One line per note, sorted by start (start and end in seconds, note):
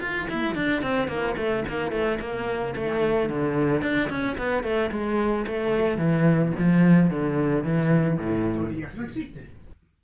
0.00 0.27 F4
0.29 0.55 E4
0.55 0.82 D4
0.82 1.07 C4
1.07 1.35 A#3
1.37 1.64 A3
1.68 1.91 A#3
1.91 2.18 A3
2.20 2.74 A#3
2.75 3.29 A3
3.29 3.81 D3
3.81 4.09 D4
4.09 4.36 C#4
4.37 4.63 B3
4.63 4.90 A3
4.91 5.45 G#3
5.46 5.98 A3
5.98 6.52 E3
6.58 7.10 F3
7.10 7.63 D3
7.63 8.17 E3
8.17 8.72 A2